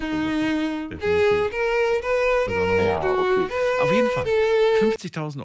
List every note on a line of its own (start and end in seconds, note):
0.00 0.97 D#4
1.00 1.50 G#4
1.51 2.01 A#4
2.01 2.48 B4
2.48 2.98 A#4
3.02 3.49 F#4
3.49 4.24 B4
4.24 4.96 A4